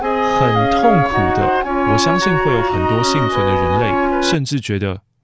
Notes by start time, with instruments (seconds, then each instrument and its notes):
0.00 bassoon C4, clarinet G#4, oboe D#5, flute G#5
0.54 bassoon C#4, flute F5
0.81 oboe C#5
1.09 bassoon D#4, clarinet F#4, flute F#5
1.39 oboe C5
1.62 bassoon C#4, clarinet F4, oboe C#5, flute G#5
2.20 bassoon F#4, clarinet F#4, flute A#5
2.49 bassoon F4
2.72 bassoon D#4, oboe D#5
3.00 bassoon C#4
3.28 bassoon B3, flute G#5
3.80 bassoon C#4, clarinet F4, oboe C#5
4.11 oboe B4